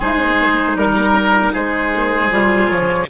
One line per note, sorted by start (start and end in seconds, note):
0.00 0.75 G#3
0.00 2.31 D#4
0.00 0.77 G#4
0.00 0.76 C5
0.75 1.52 G3
0.75 1.53 A#4
1.53 2.31 G#3
1.53 3.05 G#4
1.53 2.69 C5
2.31 2.69 G3
2.31 3.05 F4
2.69 3.05 F3
2.69 3.05 C#5